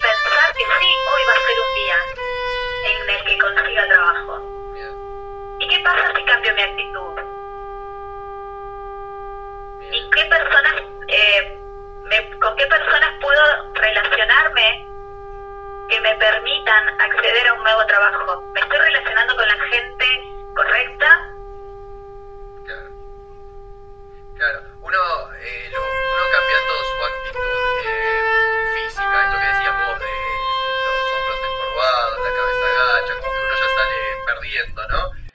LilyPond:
\new Staff \with { instrumentName = "oboe" } { \time 4/4 \tempo 4 = 56 d''8 c''4. b'4 g'4~ | g'1~ | g'1~ | g'1~ |
g'1~ | g'1 | c''4. b'8 a'4 g'4 | c''2 b'4 c''4 | }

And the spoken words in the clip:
pensar que sí, hoy va a ser un día en el que consiga trabajo. bien, ¿Y qué pasa si cambio mi actitud? bien. ¿Y qué personas, eh, me- con qué personas puedo relacionarme que me permitan acceder a un nuevo trabajo? ¿Me estoy relacionando con la gente correcta? Claro. Claro. Uno, eh, Lu, uno cambiando su actitud eh, física, esto que decías vos de, de los hombros encorvados, la cabeza agacha, como que uno ya sale perdiendo, ¿no?